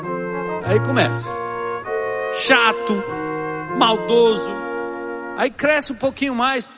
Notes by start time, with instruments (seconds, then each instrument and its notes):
0.00 tuba F3, trombone C4, horn A4, trumpet C5
0.30 trombone C#4
0.47 trombone D#4
0.61 tuba A#2, trombone C#4, horn F4, trumpet A#4
1.21 tuba A#3, trombone F4, horn A#4, trumpet C#5
1.84 tuba A3, trombone F#4, horn C5, trumpet D#5
2.43 tuba A#3, trombone F4, horn A#4, trumpet C#5
2.76 trumpet C5
3.07 tuba D#3, trombone F#4
3.68 tuba F3, trombone F4, horn A4
3.94 trombone D#4
4.23 tuba A#3, trombone C#4, horn F4, trumpet A#4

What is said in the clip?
Aí começa. Chato, maldoso. Aí cresce um pouquinho mais,